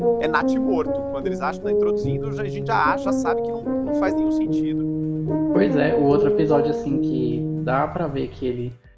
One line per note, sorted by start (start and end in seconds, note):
0.00 0.40 A#3
0.40 0.81 C4
0.85 1.22 C#4
1.22 1.63 F#3
1.63 2.03 G#3
2.03 2.85 C#3
2.85 3.04 C#4
3.04 3.24 C4
3.24 3.64 A#3
3.65 3.86 C4
3.86 4.06 D4
4.07 4.45 D#4
4.45 5.26 D#3
5.29 5.48 D#4
5.48 5.68 D4
5.68 5.88 C4
5.88 6.08 A#3
6.10 6.49 G#3
6.49 6.88 A#3
6.88 7.69 D#3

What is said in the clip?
é nat morto. Quando eles acham que estão introduzindo, a gente já acha, já sabe que não, não faz nenhum sentido. Pois é, o outro episódio, assim, que dá para ver que ele